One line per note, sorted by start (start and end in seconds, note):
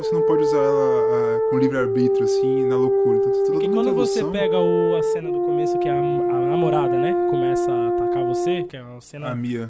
0.00 1.74 A4
1.76 4.36 G4
4.36 5.22 A4
5.22 8.70 F4